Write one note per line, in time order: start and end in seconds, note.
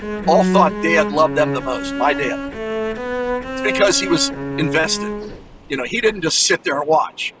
0.00 0.23 G#3
0.25 0.68 F#3
0.68 1.14 G#3
1.14 1.60 C#3
1.60 2.51 C#4
2.53 2.96 A3
2.96 3.42 B3
3.42 3.88 C4
3.90 4.33 C#4
4.33 4.79 C#3
4.83 5.28 G#3